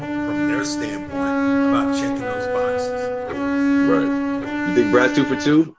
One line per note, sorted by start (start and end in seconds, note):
0.00 1.09 D4
1.09 2.19 C#4
2.19 3.30 B3
3.31 4.42 C#4
4.44 5.51 D4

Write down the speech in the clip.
from their standpoint about checking those boxes. Right. You think Brad's two for two?